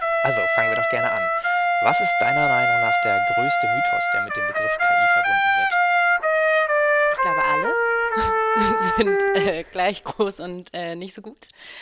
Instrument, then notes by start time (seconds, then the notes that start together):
trumpet
0.00 E5
1.43 F5
4.29 D5
4.54 D#5
4.79 F5
5.23 G5
5.71 F5
6.21 D#5
6.67 D5
7.17 C5
7.63 A#4
8.10 A4
9.05 G4